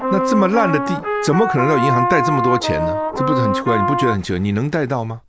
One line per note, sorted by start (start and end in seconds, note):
0.00 0.50 C4
0.50 1.02 C#4
1.03 1.29 G#4
1.32 1.57 F#4
1.57 2.61 F4
2.61 3.14 D#4
3.15 3.65 C4
3.65 4.17 F4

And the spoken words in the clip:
那这么烂的地，怎么可能到银行贷这么多钱呢？这不是很奇怪？你不觉得很奇怪？你能贷到吗？